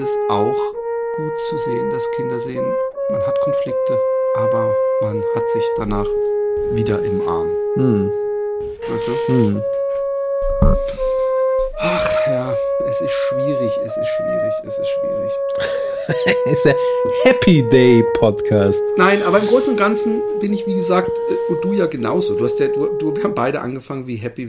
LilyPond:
\new Staff \with { instrumentName = "horn" } { \time 4/4 \tempo 4 = 82 gis'4 ais'2~ ais'8 c''8 | cis''4 c''2 ais'4 | gis'1 | ais'4 cis''2 c''4 |
dis''4 cis''2 dis''4 | cis''2 b'2 | ais'4 gis'2. | ais'2 gis'2 | }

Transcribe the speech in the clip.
es auch gut zu sehen, dass Kinder sehen, man hat Konflikte, aber man hat sich danach wieder im Arm. Hm. Weißt du? Hm. Ach ja, es ist schwierig, es ist schwierig, es ist schwierig. ist der Happy Day Podcast. Nein, aber im Großen und Ganzen bin ich, wie gesagt, äh, und du ja genauso. Du hast ja, du, du wir haben beide angefangen, wie happy